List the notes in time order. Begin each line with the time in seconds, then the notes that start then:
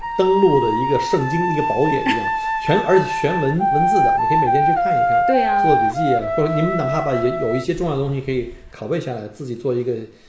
0.00 A#5
1.18 A5
3.58 G5
4.17 A5
4.46 G5
4.76 F5
5.32 G5
5.94 F5
6.20 E5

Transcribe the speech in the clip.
登录的一个圣经，一个宝典一样，全而且全文文字的，你可以每天去看一看，对呀，做笔记啊，或者你们哪怕把有有一些重要的东西可以拷贝下来，自己做一个